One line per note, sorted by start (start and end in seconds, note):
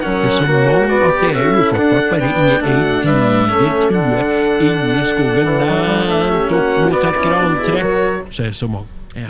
0.00 0.46 F#3
0.00 0.45 C#4
0.00 0.45 A#4
0.00 0.86 F#5
0.46 0.89 A#3
0.46 1.09 F#4
0.46 0.87 C#5
0.87 1.32 B3
0.87 1.30 B4
0.87 1.31 D5
1.09 1.31 G4
1.32 1.75 C#4
1.32 1.54 F#4
1.32 2.17 A4
1.32 1.73 E5
1.54 1.75 E4
1.73 3.48 D4
1.73 2.20 D4
1.73 2.16 F#5
2.17 2.60 B3
2.17 2.60 B4
2.17 2.62 G5
2.60 3.03 A3
2.60 3.04 F#4
2.60 3.05 F#5
3.04 3.48 G3
3.04 3.47 B4
3.04 3.91 E5
3.47 3.92 A3
3.47 3.90 C#4
3.47 6.28 A4
3.90 5.43 D3
3.90 6.27 D4
3.90 6.09 F#5
5.44 5.66 E3
5.68 5.84 F#3
5.84 6.05 G3
6.05 6.48 A3
6.05 6.51 E5
6.29 6.91 C#4
6.29 6.51 G4
6.48 6.91 A#3
6.48 7.14 F#4
6.48 6.91 F#5
6.91 7.13 B3
6.91 7.35 B3
6.91 7.78 D5
7.14 7.36 C#4
7.14 7.36 E4
7.36 7.81 B2
7.36 7.57 D4
7.36 7.58 F#4
7.57 7.77 E4
7.57 7.80 G#4
7.77 8.24 F#3
7.77 8.21 F#4
7.77 8.24 A#4
7.77 8.23 C#5